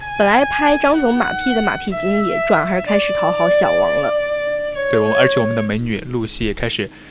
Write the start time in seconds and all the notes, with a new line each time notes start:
0.00 G#5
0.94 F#5
1.91 E5
2.86 D5
4.75 C#5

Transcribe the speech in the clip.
本来拍张总马屁的马屁精也转而开始讨好小王了。对我，而且我们的美女露西也开始